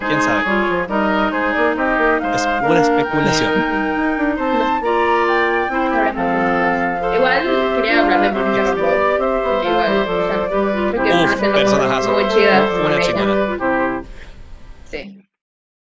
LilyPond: <<
  \new Staff \with { instrumentName = "flute" } { \time 4/4 \tempo 4 = 137 c''4 cis''4 dis''4 c''8 d''8 | dis''4 f''2 g''4~ | g''2 a''4 ais''4 | g''2 f''2~ |
f''4 e''4 f''4 e''4 | d''4 e''4 f''8 e''8 d''4~ | d''4 c''4 d''4 e''4~ | e''4 d''2 c''4 | }
  \new Staff \with { instrumentName = "oboe" } { \time 4/4 gis'2 ais'4 gis'4 | g'4 c''4 ais'2~ | ais'2 c''4 d''4~ | d''4 c''8 g'8 a'2 |
c''2~ c''8 b'8 c''4 | d''4 c''2. | b'4 g'4 b'4 c''4~ | c''2 b'4 g'4 | }
  \new Staff \with { instrumentName = "clarinet" } { \time 4/4 dis'4 f'4 dis'2~ | dis'2 d'4 dis'4~ | dis'2. f'4~ | f'4 e'4 c'2 |
a'4 g'4 f'4 g'4~ | g'2 f'8 g'8 a'4 | g'8 f'8 e'4 g'2 | a'2 g'8. f'16 e'4 | }
  \new Staff \with { instrumentName = "bassoon" } { \time 4/4 gis4 g8 f8 g4 gis8 ais8 | c'8 ais8 gis4 ais4 dis4~ | dis4 dis'8 d'8 c'4 ais4~ | ais4 c'4 f2~ |
f4 c'4 d'4 c'4 | b4 c'8 b8 a8 g8 f4 | g4 c4 g4 c'8 b8 | a8 g8 f4 g4 c4 | }
>>